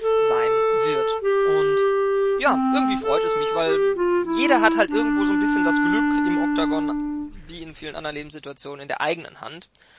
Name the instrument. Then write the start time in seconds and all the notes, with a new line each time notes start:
clarinet
0.00 A4
1.21 G4
2.43 C4
3.01 A4
3.65 G4
3.95 F4
4.24 E4
4.87 D4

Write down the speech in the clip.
sein wird. Und ja, irgendwie freut es mich, weil jeder hat halt irgendwo so ein bisschen das Glück im Oktagon, wie in vielen anderen Lebenssituationen, in der eigenen Hand.